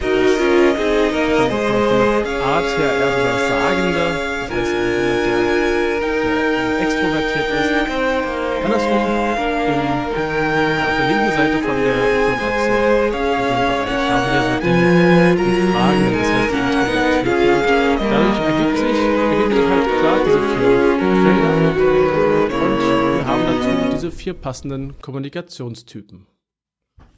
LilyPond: <<
  \new Staff \with { instrumentName = "violin" } { \time 4/4 \tempo 4 = 80 dis''2. f''4~ | f''2 gis''2 | g''2.~ g''8 f''8~ | f''4. g''2 gis''8~ |
gis''4. f''4 fis''4 gis''8~ | gis''8 ais''4 gis''8 fis''4 f''4 | dis''4 b'4 ais'4 gis'4 | ais'4 b'4 cis''4 dis''4 | }
  \new Staff \with { instrumentName = "violin" } { \time 4/4 ais'4 gis'8 ais'8 c''4 cis''4~ | cis''2 ais'2~ | ais'2~ ais'8 c''4.~ | c''8 ais'2. gis'8~ |
gis'8 c''4 cis''2 b'8~ | b'8 ais'2~ ais'8 gis'4 | ais'4. gis'4 fis'4 f'8 | fis'2 e'4 dis'8 cis'8 | }
  \new Staff \with { instrumentName = "viola" } { \time 4/4 fis'8 f'8 dis'4 gis'2~ | gis'2 f'2 | dis'1~ | dis'8 d'4 dis'2~ dis'8~ |
dis'8 gis'2 cis'8 dis'8 f'8~ | f'4 dis'4 cis'8 dis'8 f'8 cis'8 | ais8 dis'4. cis'8 dis'8 gis8 cis'8~ | cis'4 fis8 gis8 ais4 b4 | }
  \new Staff \with { instrumentName = "cello" } { \time 4/4 dis'8 cis'8 c'8 ais8 gis4 cis'4~ | cis'2 d'2 | dis'2 d'8 c'8 ais8 gis8~ | gis8 ais4 dis4 dis'4 c'8~ |
c'8 gis4 cis'4 ais4 f8~ | f8 fis4 gis8 ais8 b8 cis'8 ais8 | g8 dis8 gis4 ais8 b8 cis'4 | fis8 e8 dis4 cis4 b,4 | }
>>